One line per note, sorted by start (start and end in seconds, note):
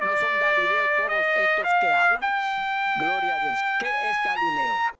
0.00 1.08 D5
1.08 1.63 D#5
1.63 2.18 F5
2.21 3.84 G5
3.84 4.36 G#5
4.36 4.90 A#5